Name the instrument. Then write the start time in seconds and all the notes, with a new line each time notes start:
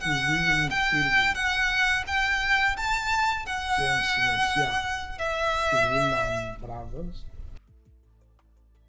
violin
0.00 F#5
0.70 G5
1.34 F#5
2.07 G5
2.76 A5
3.45 F#5
5.18 E5